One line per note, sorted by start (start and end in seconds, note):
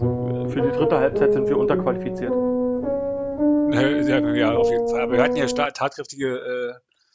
0.00 0.55 B2
0.58 0.82 B3
0.82 1.10 A#3
1.13 1.70 G#3
1.71 2.25 F#3
2.25 2.82 B3
2.82 3.37 C#4
3.37 4.51 D4
4.53 5.09 A#3
5.09 5.66 B3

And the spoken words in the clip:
Für die dritte Halbzeit sind wir unterqualifiziert. Ja, auf jeden Fall. Aber wir hatten ja tatkräftige äh,